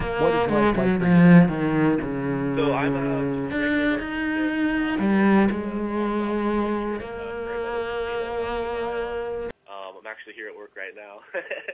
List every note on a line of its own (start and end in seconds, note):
0.00 0.49 A#3
0.49 0.74 G#3
0.75 1.00 F#3
1.00 1.48 F3
1.48 1.98 D#3
2.01 3.50 C#3
3.50 3.99 D4
3.99 4.98 D#4
4.98 5.48 G3
5.50 7.00 G#3
7.00 9.50 A#3